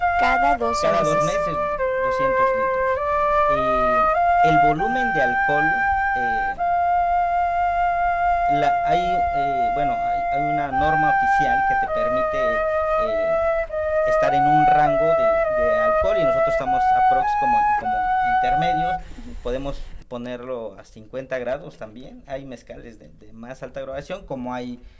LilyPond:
\new Staff \with { instrumentName = "flute" } { \time 4/4 \tempo 4 = 101 f''4 d''2 c''4~ | c''4 d''4 dis''4 f''4 | g''2. f''4~ | f''1~ |
f''2 g''2 | dis''2 e''4 dis''4 | fis''4 e''4 dis''4 e''4 | fis''4 gis''4 fis''2 | }